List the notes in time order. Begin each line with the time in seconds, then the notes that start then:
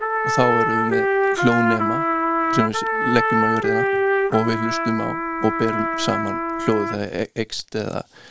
0.00 A4
0.90 G4
1.37 F4
1.79 E4
2.73 A4
3.63 G4
4.33 E4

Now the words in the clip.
og þá erum við með hljóðnema sem við leggjum á jörðina og við hlustum á og berum saman hljóðu þegar ekst eða